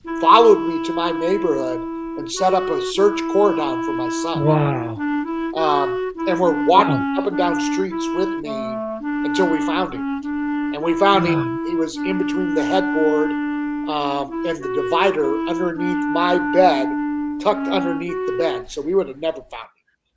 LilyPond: \new Staff \with { instrumentName = "clarinet" } { \time 4/4 \tempo 4 = 103 e'1 | fis'4 e'2.~ | e'8 d'8 e'8 fis'4 e'8 d'8 cis'8~ | cis'8 d'4 e'4 a4 d'8~ |
d'4 cis'8 d'4 e'4.~ | e'8 d'2.~ d'8~ | d'8 e'8 fis'4 e'4 d'4~ | d'2 cis'4 fis'4 | }